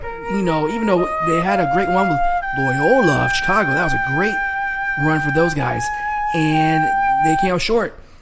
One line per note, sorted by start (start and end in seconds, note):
0.02 0.95 A#4
0.95 1.44 D#5
1.45 2.41 F5
2.41 5.56 G5
5.57 6.52 G#5
6.52 7.49 G5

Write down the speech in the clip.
you know, even though they had a great one with Loyola of Chicago, that was a great run for those guys. And they came out short.